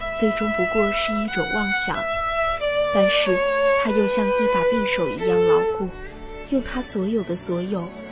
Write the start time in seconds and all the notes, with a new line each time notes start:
0.00 E5
1.27 F#5
1.94 E5
2.60 D5
3.24 C#5
3.87 B4
5.18 A4